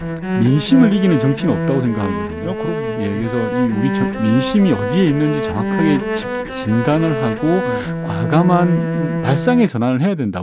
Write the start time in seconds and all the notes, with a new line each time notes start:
0.00 E3
0.22 F#3
0.47 G#3
0.69 E3
0.91 A3
1.38 E3
1.85 G#3
2.30 A3
3.22 B3
3.71 G3
4.13 C4
4.58 B3
5.09 A3
5.55 G3
6.00 A3
6.22 B3
6.48 C4
6.69 B3
6.94 A3
7.37 B3
7.84 E3